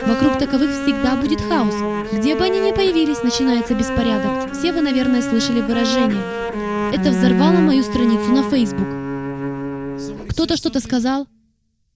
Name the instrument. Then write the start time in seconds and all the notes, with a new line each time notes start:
cello
0.00 C4
0.45 C#4
1.24 G#3
2.05 A3
2.89 A#3
3.69 C4
4.48 C#4
5.70 C4
6.12 A#3
6.53 G#3
6.95 F#3
7.71 G#3
8.54 C#3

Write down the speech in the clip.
Вокруг таковых всегда будет хаос. Где бы они ни появились, начинается беспорядок. Все вы, наверное, слышали выражение это взорвало мою страницу на Facebook. Кто-то что-то сказал,